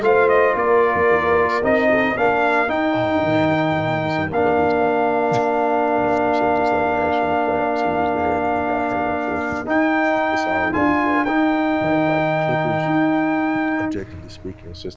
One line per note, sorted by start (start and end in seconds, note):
0.00 0.54 A3
0.00 1.62 F4
0.00 0.58 C5
0.00 0.28 F5
0.28 0.55 D#5
0.55 1.62 A#3
0.55 1.91 A#4
0.55 1.64 D5
1.62 2.16 C4
1.62 2.16 D#4
1.62 2.17 D#5
1.91 2.17 A4
2.16 2.68 A#3
2.16 2.67 D4
2.16 13.96 A#4
2.16 2.69 F5
2.67 4.28 D#4
2.67 3.22 D#4
2.67 4.30 G5
3.23 4.30 D#3
4.31 9.66 A#3
4.31 9.66 D4
4.31 9.68 F5
9.66 10.72 D#4
9.66 10.73 D#4
9.66 10.73 G5
10.72 11.26 D4
10.72 11.25 F4
10.72 11.24 G#5
11.24 11.79 D#4
11.24 13.95 D#4
11.24 13.92 G5
11.81 12.85 D#3
12.85 13.92 D#4